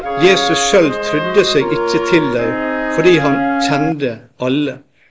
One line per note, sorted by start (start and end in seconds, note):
0.00 0.79 C#3
0.00 1.19 G#4
0.00 0.80 C#5
0.00 0.78 F5
0.79 1.57 G#3
0.79 1.58 C5
0.79 1.58 D#5
1.19 1.58 F#4
1.58 2.36 A#3
1.58 2.37 F4
1.58 2.36 A#4
1.58 2.36 C#5
2.36 3.13 C4
2.36 3.12 D#4
2.36 3.92 G#4
2.36 3.14 D#5
3.12 3.90 C#4
3.12 3.91 C#4
3.12 3.92 F5